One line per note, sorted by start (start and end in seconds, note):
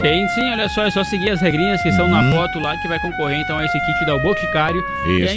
0.00 0.51 F5
0.51 1.28 G#5
1.34 1.56 F#5
1.56 2.33 F5
2.33 2.58 F#5
2.58 3.10 G#5
3.10 3.61 F#5
3.61 4.10 F5
4.10 4.62 D#5
4.66 5.18 C#5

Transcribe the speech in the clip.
Tem sim, olha só, é só seguir as regrinhas que na Uhum. foto lá que vai concorrer então a esse kit da Boticário. E é em Isso.